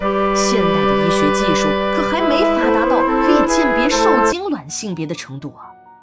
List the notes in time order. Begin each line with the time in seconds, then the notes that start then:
0.00 G3 G4 B4 D5
2.16 G#3 E4 E5
2.59 A3 C5
2.83 B3
3.05 C4 A4
3.25 D4
3.47 E4 G#4 B4
3.89 A3 A4 C5